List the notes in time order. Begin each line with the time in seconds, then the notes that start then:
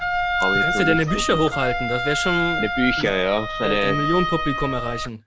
0.00 F5
1.07 D#5
1.51 F5
3.04 D#5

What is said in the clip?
du kannst ja deine Bücher so hochhalten, das wäre schon. Meine Bücher, ja. Meine, ein Millionenpublikum erreichen.